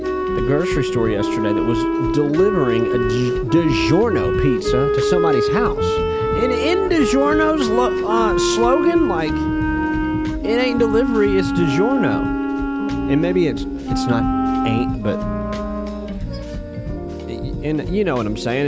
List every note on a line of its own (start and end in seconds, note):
0.00 1.15 F#4
1.15 2.31 E4
2.32 3.45 F#4
3.45 4.03 E4
4.05 4.60 F#4
4.60 5.74 G#4
5.74 6.90 A4
6.94 7.52 G#4
7.53 8.06 F#4
8.06 9.21 F4
9.21 10.36 D#4
10.40 13.83 C#4
13.83 14.97 C4
14.97 16.13 G#3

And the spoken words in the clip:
the grocery store yesterday that was delivering a Di- DiGiorno pizza to somebody's house. And in DiGiorno's lo- uh, slogan, like, it ain't delivery, it's DiGiorno. And maybe it's it's not ain't, but and you know what I'm saying.